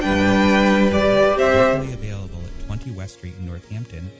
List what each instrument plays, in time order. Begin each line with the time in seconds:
0.00 cello G3, viola D4, violin B4 G5
0.92 viola G4, violin D5
1.36 cello C4, violin C5 E5